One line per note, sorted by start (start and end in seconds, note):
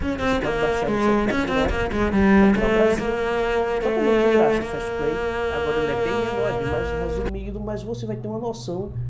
0.01 0.19 C#4
0.19 0.40 C4
0.44 0.86 A#3
0.86 1.29 G#3
1.30 1.48 C#4
1.48 1.69 C4
1.69 1.90 A#3
1.92 2.12 G#3
2.12 2.54 G3
2.55 2.98 A3
2.98 3.81 A#3
3.81 4.61 A3
4.61 7.25 A#3